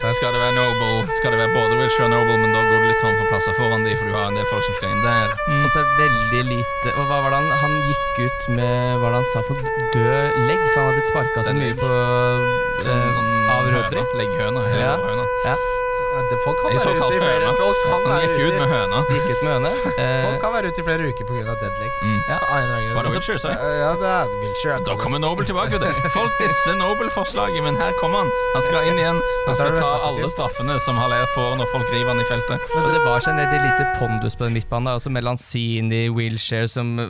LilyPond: \new Staff \with { instrumentName = "oboe" } { \time 4/4 \tempo 4 = 56 b'4 a'2. | b'8 cis''8 d''4 cis''2 | b'4 a'2 b'4 | cis''4 b'2.~ |
b'1 | cis''2 b'2 | cis''4. b'2~ b'8~ | b'8 cis''4 b'4 ais'8 fis'4 | }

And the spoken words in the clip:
der. Skal det være Noble? Skal det være både Wilshere og Noble, men da går du litt tom for plasser foran de, for du har en del folk som skal inn der. Mm. Og så er det veldig lite og Hva var det han Han gikk ut med hva var det han sa for noe? Død legg, for han har blitt sparka så mye på Sånn, sånn av. Rodri. Legghøne. Ja. Ja, Ja, det, folk kan En være ute i flere. Folk kan Han gikk ut med høna. gikk ut med høne. Eh, folk kan være ute i flere uker pga. dead leg. Mm. Ja. Var det Wilshere, sa jeg? Ja, det er. Da kommer Noble tilbake. Det. Folk disser Noble-forslaget, men her kommer han. Han skal inn igjen. Han skal ta alle straffene som Haller får når folk river han i feltet. og det var generelt lite pondus på den midtbanen. Også Melanzini, Wilshere, som